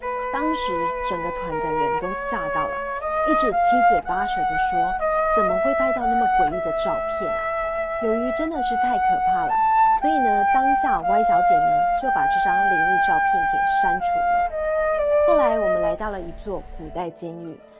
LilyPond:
\new Staff \with { instrumentName = "flute" } { \time 4/4 \tempo 4 = 120 b'2. ais'4 | cis''2 dis''4 f''4 | fis''2 dis''4 e''4 | fis''4 e''2.~ |
e''4 fis''2 a''4 | g''2 f''2 | g''1 | f''4 dis''4 d''4 dis''4 | }